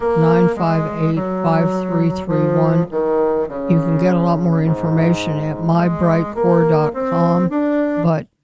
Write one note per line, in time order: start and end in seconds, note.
0.00 0.55 A#3
0.55 1.13 G#3
1.15 2.27 F#3
2.27 2.85 F3
2.91 3.48 D#3
3.48 4.63 C#3
4.64 5.77 G#2
5.77 6.35 G#3
6.35 6.92 A#3
6.93 7.49 C4
7.49 8.07 D4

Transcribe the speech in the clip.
958 5331. You can get a lot more information at mybrightcore.com, but